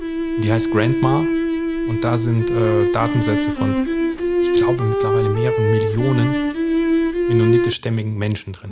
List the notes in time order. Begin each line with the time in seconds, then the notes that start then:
0.00 E4
2.38 F4
2.99 D4
3.55 C4
3.86 E4
4.19 F4
4.78 G4
5.34 A4
5.98 D4
6.54 E4
7.13 F4